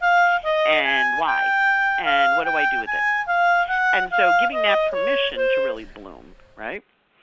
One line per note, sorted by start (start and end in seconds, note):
0.00 0.41 F5
0.42 0.83 D#5
0.83 1.24 G#5
1.25 2.04 G5
2.04 2.43 F5
2.43 2.84 G5
2.85 3.26 G#5
3.26 3.67 F5
3.67 4.08 F#5
4.10 4.51 F5
4.51 4.91 D#5
4.91 5.32 C#5
5.35 5.76 C5